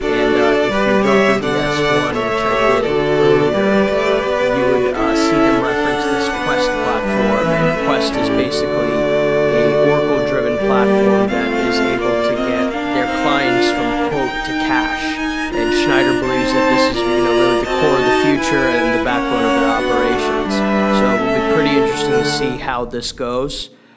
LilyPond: <<
  \new Staff \with { instrumentName = "violin" } { \time 4/4 \tempo 4 = 85 d''4. e''8 fis''4 e''4 | d''2. e''4 | fis''2 e''4. d''8~ | d''1 |
f''4 d''8 dis''8 f''2 | g''4. gis''8 ais''4 a''4 | ais''4 a''4 gis''4 fis''4~ | fis''4 e''2 fis''4 | }
  \new Staff \with { instrumentName = "violin" } { \time 4/4 a'4 b'8 cis''8 d''4 cis''4 | a'4 b'2 a'4~ | a'4 b'2~ b'8 a'16 g'16 | fis'2. g'4 |
f'2 ais'2~ | ais'2. c''4 | d''4 dis''4 b'4 cis''4 | fis'4 b'4 a'2 | }
  \new Staff \with { instrumentName = "viola" } { \time 4/4 fis'4 g'4 a'4. g'8 | fis'4 g'4. fis'8 e'4 | d'2~ d'8 cis'16 b16 cis'4 | a2. ais4 |
c'4 ais8 c'8 d'8 dis'8 f'8 d'8 | dis'2 f'4 dis'4 | f'4 fis'4 e'4 cis'4 | d'2 cis'4 a4 | }
  \new Staff \with { instrumentName = "cello" } { \time 4/4 d'4 g4 d4 a4 | d4 g8 a8 b4 cis'4 | d'8 cis'8 b8 a8 g8 e8 a8 a,8 | d2. g4 |
a4 ais4. c'8 d'8 ais8 | dis'2 d'4 c'4 | ais4 c'8 dis'8 e'4 ais4 | b8 a8 g4 a4 d4 | }
>>